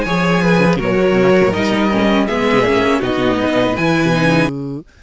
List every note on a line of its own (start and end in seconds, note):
0.00 0.79 F3
0.00 0.78 G#4
0.00 0.41 C#5
0.00 0.74 G#5
0.41 0.77 B4
0.77 1.53 F#3
0.77 1.52 F#4
0.77 2.25 A#4
0.77 1.53 C#5
1.52 2.28 G3
1.52 1.89 D#4
1.52 2.27 D#5
1.90 2.27 C#4
2.26 2.64 G#3
2.26 2.64 B3
2.26 2.99 G#4
2.26 3.01 E5
2.64 3.01 A#3
2.64 3.01 C#4
2.99 3.76 B3
2.99 3.75 D#4
2.99 3.36 F#4
2.99 3.76 D#5
3.40 4.49 B4
3.76 4.49 E3
3.76 4.12 E4
3.76 4.49 G#5
4.12 4.49 D#4